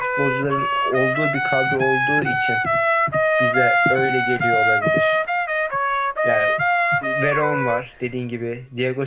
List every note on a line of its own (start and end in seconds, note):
0.00 0.43 B4
0.49 0.93 C#5
0.93 1.14 D#5
1.14 1.34 E5
1.34 1.78 F#5
1.79 2.22 G#5
2.24 2.65 F#5
2.65 3.09 E5
3.11 3.53 D#5
3.53 3.95 F5
3.95 4.38 F#5
4.40 4.81 F5
4.81 5.24 D#5
5.27 5.47 F5
5.47 5.69 D#5
5.70 6.14 C#5
6.16 6.58 D#5
6.58 7.02 F5
7.02 7.31 D#5
7.31 7.41 C#5
7.41 7.84 B4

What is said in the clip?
futbolcuların olduğu bir kadro olduğu için bize öyle geliyor olabilir. Yani Veron var dediğin gibi. Diego